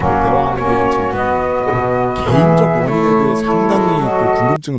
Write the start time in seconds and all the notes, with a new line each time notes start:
0.00 F#3 A#3 C#4 F#4
0.56 A#3 C#4 F#4 C#5
1.11 B3 D#5
1.71 B2
2.26 E3 G#4 E5
2.85 A3 E4 C#5
3.43 E4 A4
3.74 G#3
3.99 F#3 F#4 D#5